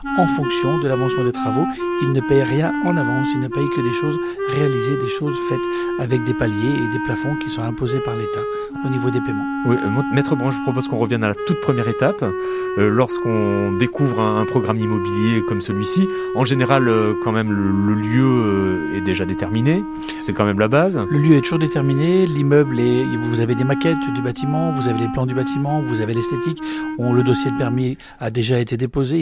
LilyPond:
\new Staff \with { instrumentName = "clarinet" } { \time 4/4 \tempo 4 = 69 cis'8 f'8 fis'8 c'8 f'8 dis'8 d'4 | f'4 g'4 f'4 dis'4~ | dis'4 gis'4 cis'2~ | cis'4 gis'4 fis'4 f'4 |
fis'4 f'4 fis'4 f'4 | dis'1 | f'2 dis'4 cis'4 | c'4 cis'8 dis'8 f'8 dis'8 cis'4 | }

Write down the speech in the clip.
en fonction de l'avancement des travaux. Il ne paye rien en avance, il ne paye que des choses réalisées, des choses faites avec des paliers et des plafonds qui sont imposés par l'État au niveau des paiements. Oui, euh, Maître Branche, je propose qu'on revienne à la toute première étape. Euh, Lorsqu'on découvre un, un, programme immobilier comme celui-ci, en général, euh, quand même, le, le lieu est déjà déterminé. C'est quand même la base. Le lieu est toujours déterminé. L'immeuble est, vous avez des maquettes du bâtiment, vous avez les plans du bâtiment, vous avez l'esthétique. Le dossier de permis a déjà été déposé.